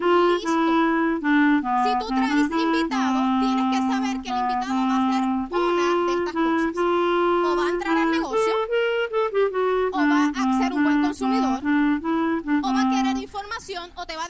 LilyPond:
\new Staff \with { instrumentName = "clarinet" } { \time 4/4 \tempo 4 = 145 f'4 e'2 d'4 | b4 c'8 d'8 e'4 c'4~ | c'2~ c'16 b4 c'8.~ | c'4~ c'16 f'2 e'8.~ |
e'16 f'2~ f'8. e'4 | a'4 ais'4 a'8 g'8 fis'4 | d'4 c'4 d'4 c'4 | d'4 e'4 d'8 c'4. | }